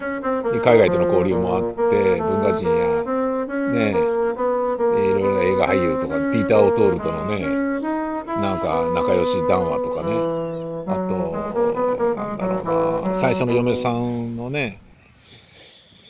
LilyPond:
\new Staff \with { instrumentName = "bassoon" } { \time 4/4 \tempo 4 = 138 cis'8 c'8 ais8 dis8 f4 ais,4 | ais4 a4 ais4 c'4 | cis'4 ais4 b4 ais4 | b4 c'4 cis'4 ais4 |
gis4 cis'4 dis'4 e'4 | b2. e4~ | e4 fis4 gis8 ais8 b8 ais8 | gis8 fis8 e4 fis4 b,4 | }